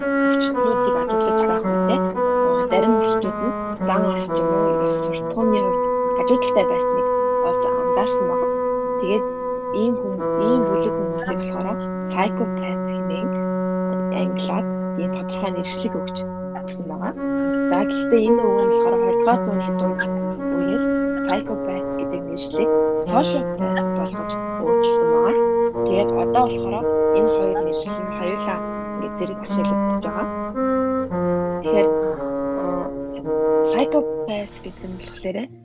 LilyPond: \new Staff \with { instrumentName = "bassoon" } { \time 4/4 \tempo 4 = 56 cis'8 b8 a8 fis8 b8 a8 gis8 fis8 | e4 b2.~ | b4. e4 fis4.~ | fis1 |
cis'4 ais4 fis4 cis'4 | cis4 dis8 f8 fis8 gis8 ais4 | ais,4 dis4 gis4. g8 | gis8 c'8 f8 dis8 cis4 dis4 | }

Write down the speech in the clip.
өвчтнүүдийг ажиглаж байх үедээ зарим өвчтүүд нь зан аш ч юм уу ёс суртахууны хувьд хажуу талтай байсныг олж анзаарсан байна. Тэгээд ийм хүм ийм бүлэг хүмүүсийг болохоор psychopath хэмээн англиад ийм тодорхой нэршлиг өгч өгсөн байгаа. За гэхдээ энэ үг нь болохоор 20 дугаар зууны дунд үеэс psychopath гэдэг нэршлиг sociopath болгож өөрчилсөн байгаа. Тэгээд одоо болохоор энэ хоёр нэршил нь хоёулаа ингээд зэрэг ашиглагдаж байгаа. Тэгэхээр psychopath гэдэг нь болохоор